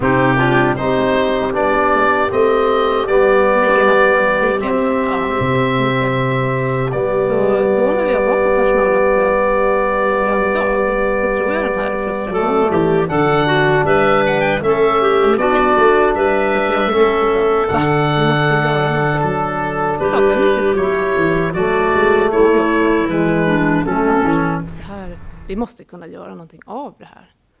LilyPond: <<
  \new Staff \with { instrumentName = "oboe" } { \time 4/4 \tempo 4 = 78 g'4 c''4 d''4 dis''4 | d''2 e''2~ | e''4 d''2.~ | d''1~ |
d''4 fis''4 e''8 fis''16 g''16 e''4 | d''4 e''2 fis''4~ | fis''4 a'4 b'4 cis''4 | d''4 cis''4 b'4 a'4 | }
  \new Staff \with { instrumentName = "clarinet" } { \time 4/4 dis'8 f'8 g'2.~ | g'1~ | g'1~ | g'1 |
a'8 g'8 a'8 fis'8 b'4 a'8 g'8 | fis'4 b'4 a'2~ | a'2 g'2 | fis'4 e'4. d'8 cis'4 | }
  \new Staff \with { instrumentName = "trombone" } { \time 4/4 c'8 d'8 dis'4 d'4 c'4 | b2 c'2~ | c'4 b2.~ | b1 |
a4 d'2 cis'4 | d'2 cis'4 d'4~ | d'2. e'4 | a2 gis4 a8 cis'8 | }
  \new Staff \with { instrumentName = "tuba" } { \time 4/4 c4 c'4 b4 a4 | g2 c'4 c4~ | c4 g2.~ | g1 |
fis8 e8 d4 g4 a4 | b8 a8 g4 a4 d4~ | d4 fis4 g4 fis8 e8 | fis8 gis8 a4 e4 fis8 e8 | }
>>